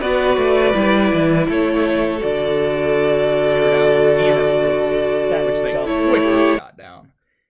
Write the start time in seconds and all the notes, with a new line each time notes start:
0.00 B3 F#4 B4 D5
0.37 A3
0.73 G3 E4
1.13 E3
1.48 A3 A4 C#5
2.18 D3 F#4 D5
5.85 A3 E4 C#5
6.22 G4